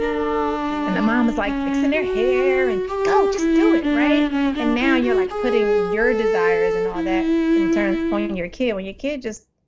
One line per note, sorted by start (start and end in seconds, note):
0.00 1.43 D4
1.44 1.92 C#4
1.93 2.88 F#4
2.88 3.36 G4
3.38 3.82 E4
3.82 4.30 D4
4.30 4.54 C#4
4.55 4.78 D4
4.81 5.03 E4
5.03 5.27 F#4
5.30 5.98 G#4
5.98 6.94 A4
6.94 8.37 E4